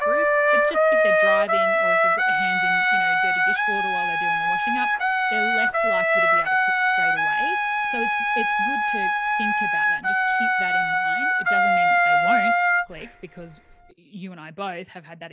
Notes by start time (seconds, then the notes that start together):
0.00 D5
0.74 D#5
1.47 E5
2.18 F#5
3.56 G#5
4.99 F#5
5.73 E5
6.45 F#5
7.16 G#5
10.03 F#5
11.45 F5